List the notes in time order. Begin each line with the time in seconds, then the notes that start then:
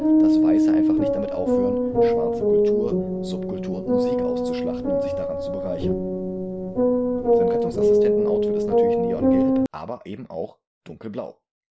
0.00 D#4
0.98 C#4
1.45 B3
1.94 A#3
2.40 G#3
2.89 F#3
3.86 B3
4.83 C#4
5.82 F#3
6.75 B3
7.24 A#3
7.76 G#3
8.70 A#3
9.21 C4